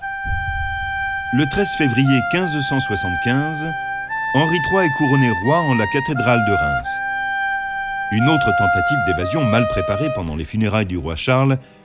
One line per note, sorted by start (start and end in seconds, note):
0.00 2.04 G5
2.04 2.38 F5
2.40 4.08 G5
4.08 5.43 A5
5.43 6.11 A#5
6.14 6.82 F5
6.82 8.18 G5
8.18 9.19 F5
9.19 10.21 D#5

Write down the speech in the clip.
Le 13 février 1575, Henri III est couronné roi en la cathédrale de Reims. Une autre tentative d'évasion mal préparée pendant les funérailles du roi Charles